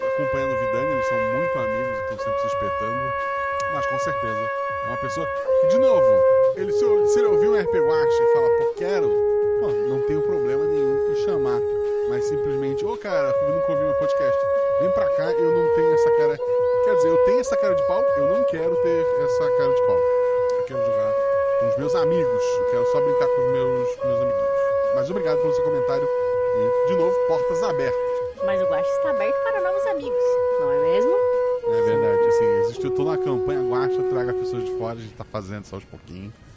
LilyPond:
\new Staff \with { instrumentName = "horn" } { \time 4/4 \tempo 4 = 55 c''2 cis''2~ | cis''4 c''4 gis'4 ais'4 | gis'1 | cis''2 ais'4 b'4 |
cis''4 b'2 cis''4 | b'2 cis''4 b'4~ | b'2 cis''4. b'8~ | b'4 ais'4 fis'2 | }